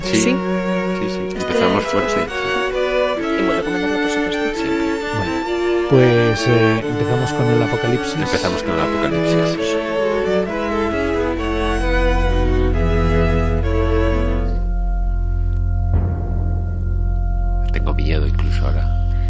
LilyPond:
<<
  \new Staff \with { instrumentName = "violin" } { \time 4/4 \tempo 4 = 132 cis''2. dis''4 | e''4 fis''4 d''4 e''4 | fis''4. g''8 a''2~ | a''4 g''2 fis''4~ |
fis''2. e''4 | d''4 cis''4. d''8 e''4~ | e''4 fis''2. | e''2 cis''2 | }
  \new Staff \with { instrumentName = "violin" } { \time 4/4 ais'2. b'4~ | b'4 cis''4 b'4 a'4~ | a'1 | d''2 cis''4 a'4~ |
a'2 b'2 | gis'4 a'2 b'8 a'8 | gis'4 cis''4 b'4. fis'8 | gis'2 e'2 | }
  \new Staff \with { instrumentName = "viola" } { \time 4/4 fis'1 | gis'4 fis'2 e'4 | d'2 e'4 d'8 e'8 | f'4 e'8 d'8 e'4 d'4~ |
d'2. e'4~ | e'2 fis'4 e'4~ | e'2. dis'4 | b2 a4 b4 | }
  \new Staff \with { instrumentName = "cello" } { \time 4/4 fis2. b4 | ais8 gis8 ais4 b4 cis'4 | d'2 cis'4 d'8 c'8 | ais2 a4 d4~ |
d4 d'8 cis'8 b8 a8 gis4 | e4 a4 gis8 fis8 gis4 | cis'8 b8 a4 b4 b,4 | e2 a2 | }
>>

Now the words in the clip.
Sí, Sí. sí, sí. Este Empezamos chico fuerte, sí, sí. sí. Y muy recomendable, por supuesto. Siempre. Bueno, pues eh, empezamos con el apocalipsis. Empezamos con el apocalipsis. Tengo miedo incluso ahora.